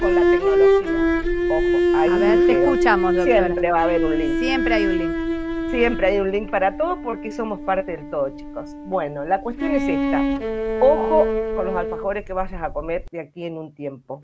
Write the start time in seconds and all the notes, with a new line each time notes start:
0.00 F4
0.41 G4
0.84 E4
1.23 F4
3.77 E4
6.26 D4
9.58 C#4
10.39 A3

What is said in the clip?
Con la tecnología. Ojo. Ahí A ver, te escuchamos, doctora. Siempre va a haber un link. Siempre hay un link. Siempre hay un link para todo porque somos parte del todo, chicos. Bueno, la cuestión es esta. Ojo con los alfajores que vayas a comer de aquí en un tiempo.